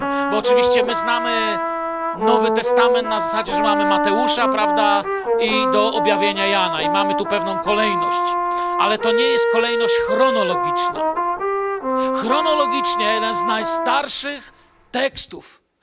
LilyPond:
\new Staff \with { instrumentName = "trombone" } { \time 4/4 \tempo 4 = 137 cis'4 b4 e'2~ | e'4 a4 b4 e'4 | d'2 c'8 d'4 g'8 | ais8 c'4 d'4 e'4 d'8~ |
d'8 e'4 f'2~ f'8~ | f'8 ais'2~ ais'8 c''4 | f'4 dis'8 f'8 g'4 c'4 | f'2. e'4 | }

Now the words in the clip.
Bo oczywiście my znamy Nowy Testament na zasadzie, że mamy Mateusza, prawda, i do objawienia Jana, i mamy tu pewną kolejność. Ale to nie jest kolejność chronologiczna. Chronologicznie jeden z najstarszych tekstów